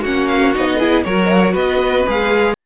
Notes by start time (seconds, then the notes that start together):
0.00 A#3 C#4 F#4 F#5
0.27 F5
0.54 B3 D#4 D#5
0.78 E4 G#4
1.03 F#3 F#4 A#4 C#5
1.52 B3 B4 D#5
2.06 G#3 G#4 F5